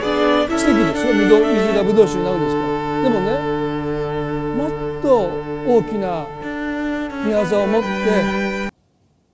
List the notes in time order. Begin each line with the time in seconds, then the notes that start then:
0.00 B3 D4 G#4 D5
0.48 C#4 E4 A4 E5
0.92 D4 F#5
1.39 A3 E5
1.65 C#4
1.83 D3 D4 F#5
6.42 D4
7.10 C#4
7.33 B3 B4
7.61 A3
7.81 G3 G5